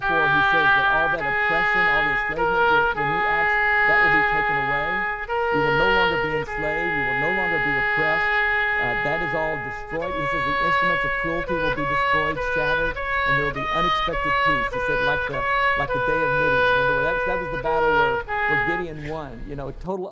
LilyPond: \new Staff \with { instrumentName = "oboe" } { \time 4/4 \tempo 4 = 102 g'2 gis'2 | ais'4 gis'2.~ | gis'4 ais'2 gis'4~ | gis'1~ |
gis'4 cis''2~ cis''8 b'8 | cis''4 b'4 cis''4 dis''4 | cis''4 b'4 cis''4 b'4~ | b'2 ais'4 gis'4 | }